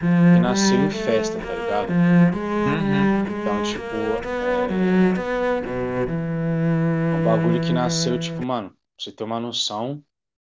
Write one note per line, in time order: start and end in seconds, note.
0.01 0.44 F3
0.44 0.91 G3
0.91 1.38 A3
1.43 1.88 A#3
1.88 2.33 F3
2.33 2.78 G#3
2.78 3.25 G3
3.28 3.75 G#3
3.76 4.23 A#3
4.23 4.69 B3
4.69 5.15 F#3
5.15 5.62 B3
5.66 6.07 B2
6.07 8.41 E3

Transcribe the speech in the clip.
que nasceu em festa, tá ligado? Uhum. Então, tipo, é... é um bagulho que nasceu, tipo, mano, pra você ter uma noção,